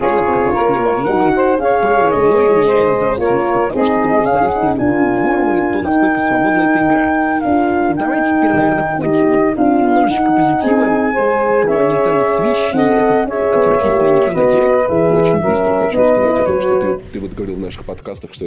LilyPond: <<
  \new Staff \with { instrumentName = "flute" } { \time 4/4 \tempo 4 = 113 cis''2 fis''4 f''4 | dis''2 cis''4 dis''4 | f''8 fis''8 gis''2 g''4~ | g''2 f''4 g''4~ |
g''4 dis''4 f''4 fis''4 | gis''2 e''2 | fis''4 e''2 dis''4 | e''2 dis''4 cis''4 | }
  \new Staff \with { instrumentName = "saxophone" } { \time 4/4 gis'4 ais'4. c''8 cis''4~ | cis''4 c''4 ais'4 gis'4~ | gis'4 ais'2.~ | ais'1~ |
ais'1 | gis'4 c''4 cis''2 | dis''4 cis''2 b'4~ | b'4 ais'4 b'2 | }
  \new Staff \with { instrumentName = "horn" } { \time 4/4 f'2 fis'4 gis'4~ | gis'2 f'4 dis'4 | cis'8 dis'8 f'2 dis'4~ | dis'2 f'4 dis'4~ |
dis'4 g'4 f'4 dis'4~ | dis'4 gis'2. | a'4 gis'4 g'4 fis'4 | gis'4 cis'4 dis'8 e'8 fis'4 | }
  \new Staff \with { instrumentName = "tuba" } { \time 4/4 cis'8 c'8 ais4 dis'4 cis'4 | gis2 ais4 c'4 | cis'4 d'2 dis'4~ | dis'2 d'4 dis'4 |
dis4 dis'4 d'4 dis'4 | c'4 gis4 cis'2 | c'4 cis'8 b8 ais4 b4 | e4 fis4 b4 fis4 | }
>>